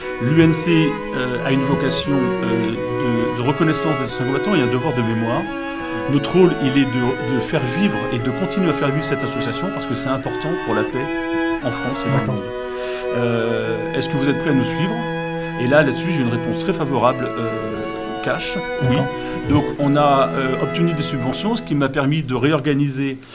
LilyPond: <<
  \new Staff \with { instrumentName = "violin" } { \time 4/4 \tempo 4 = 88 b'2 cis''2 | b'4 e''4 fis''4 gis''4~ | gis''4 fis''2 gis''4 | e''2. a''4 |
gis''4 fis''8 e''8 dis''2 | gis''1~ | gis''4 e''4 fis''2~ | fis''4 e''2. | }
  \new Staff \with { instrumentName = "violin" } { \time 4/4 fis'4 gis'8 b'4. ais'4 | fis'4 cis''4 b'2 | cis''2 b'8 a'8 gis'4~ | gis'2. fis'4 |
b'4 cis''4 b'2~ | b'1~ | b'4 cis''2 b'4~ | b'8 a'8 gis'2. | }
  \new Staff \with { instrumentName = "viola" } { \time 4/4 dis'2 gis'4 fis'8 e'8 | dis'4 gis'4 fis'4 e'4~ | e'2 dis'2 | cis'2. fis'4 |
e'4 cis'4 fis'2 | e'1~ | e'2.~ e'8 cis'8 | dis'4 b2. | }
  \new Staff \with { instrumentName = "cello" } { \time 4/4 b8 ais8 gis4 e4 fis4 | b,4 cis'4 dis'4 e'8 dis'8 | cis'8 b8 a4 b4 c'4 | cis'4 cis4 cis'4 dis'4 |
e'4 ais4 b2 | e1~ | e4 a2 b4 | b,4 e2. | }
>>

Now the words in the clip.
l'UNC euh, a une vocation euh, de, de reconnaissance des anciens combattants et un devoir de mémoire. Notre rôle, il est de, de faire vivre et de continuer à faire vivre cette association parce que c'est important pour la paix en France et dans le monde. Euh, Est-ce que vous êtes prêts à nous suivre? Et là, là-dessus, j'ai une réponse très favorable, euh, cash, oui. Donc, on a euh, obtenu des subventions, ce qui m'a permis de réorganiser